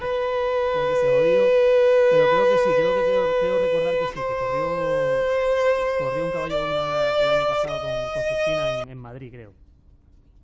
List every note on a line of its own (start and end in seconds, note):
0.00 4.12 B4
4.16 6.49 C5
6.49 7.67 D5
7.67 8.84 D#5